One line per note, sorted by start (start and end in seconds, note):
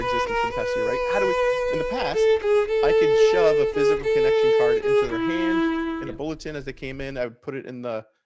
0.00 0.27 B4
0.27 0.50 A#4
0.50 2.12 B4
2.13 2.40 A4
2.42 2.68 G#4
2.68 3.73 A4
3.73 4.00 G#4
4.03 4.81 A4
4.81 5.08 G#4
5.10 6.18 E4